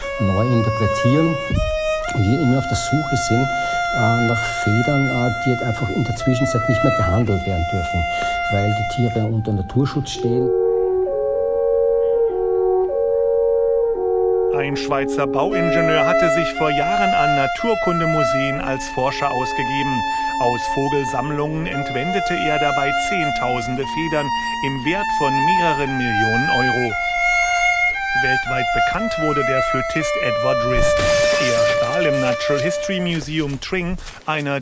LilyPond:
\new Staff \with { instrumentName = "violin" } { \time 4/4 \tempo 4 = 58 cis''4. dis''8 f''2~ | f''2 e''4 f''4~ | f''4 g''2.~ | g''2. e''4 |
f''4 e''4 a''2~ | a''4 f''2 ais''4 | a''4 g''4 f''4 g''8 f''8 | e''4 d''2. | }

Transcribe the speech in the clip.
neu interpretieren und die immer auf der Suche sind äh, nach Federn, äh, die halt einfach in der Zwischenzeit nicht mehr gehandelt werden dürfen, weil die Tiere unter Naturschutz stehen. Ein Schweizer Bauingenieur hatte sich vor Jahren an Naturkundemuseen als Forscher ausgegeben. Aus Vogelsammlungen entwendete er dabei Zehntausende Federn im Wert von mehreren Millionen Euro. Weltweit bekannt wurde der Flötist Edward Rist. Er stahl im Natural History Museum Tring, einer